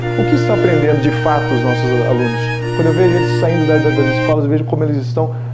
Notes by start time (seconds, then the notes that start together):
0.00 D4 F4 A#4 F5
0.87 D#4 G5
2.18 G#5
2.60 D4 F4 A#5
3.47 D#4 G5
3.94 C5